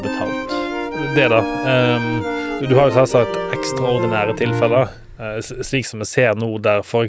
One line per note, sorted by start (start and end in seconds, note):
0.00 0.43 C4
0.00 0.45 D#4
0.00 0.69 C5
0.00 0.24 A5
0.25 0.46 G5
0.47 0.91 D4
0.47 0.90 F4
0.47 0.91 F5
0.69 2.43 A#4
0.91 1.34 D#4
0.91 1.32 D#4
0.91 1.34 G5
1.32 1.77 A#3
1.32 1.76 D4
1.32 1.77 G#5
1.77 2.20 D#4
1.77 2.21 D#4
1.77 2.20 G5
2.20 2.63 A#3
2.20 2.62 D4
2.20 2.62 F5
2.43 2.64 G#4
2.62 3.07 C4
2.62 2.83 D#4
2.62 2.86 G4
2.62 3.05 D#5
2.86 3.09 F4
2.86 3.06 A4
3.06 3.28 G3
3.06 3.94 G4
3.06 3.93 A#4
3.06 3.52 D5
3.28 3.50 F3
3.50 3.70 D#3
3.50 4.37 C5
3.70 3.91 C3
3.94 4.38 F3
3.94 4.15 F4
3.94 4.38 A4
4.15 4.37 D#4
4.37 4.82 A#2
4.37 4.83 D4
4.37 4.83 F4
4.37 4.81 A#4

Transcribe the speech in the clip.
betalt. Det, da. Um, du, du har jo selvsagt ekstraordinære tilfeller, uh, slik som vi ser nå, der for